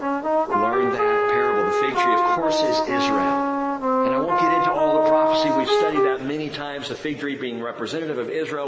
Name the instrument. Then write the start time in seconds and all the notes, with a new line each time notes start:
trombone
0.00 C#4
0.23 D#4
0.51 F4
0.71 G4
0.98 G#4
1.94 F4
2.40 D#4
2.87 C#4
3.79 C4
4.28 F4
4.75 D#4
5.67 G#4
5.94 G4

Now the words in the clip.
Learn that parable. The fig tree, of course, is Israel. And I won't get into all the prophecy. We've studied that many times. The fig tree being representative of Israel.